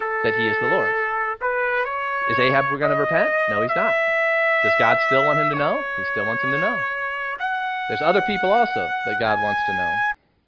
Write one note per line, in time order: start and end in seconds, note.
0.00 1.38 A4
1.41 1.84 B4
1.84 2.77 C#5
2.82 3.68 D#5
3.68 5.52 E5
5.52 7.37 C#5
7.39 9.23 F#5
9.24 10.15 G#5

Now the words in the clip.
that he is the Lord. Is Ahab going to repent? No, he's not. Does God still want him to know? He still wants him to know. There's other people also that God wants to know.